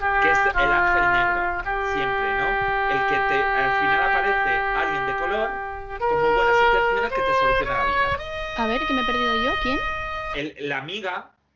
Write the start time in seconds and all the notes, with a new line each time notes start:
0.00 G4
0.53 F4
1.65 G4
6.00 A#4
7.10 C5
7.64 C#5
8.18 D#5